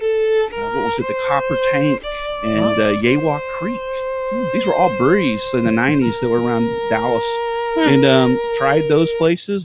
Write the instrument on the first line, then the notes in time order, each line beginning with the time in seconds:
violin
0.00 A4
0.50 A#4
1.00 C5
2.03 D5
3.04 C5
6.00 A#4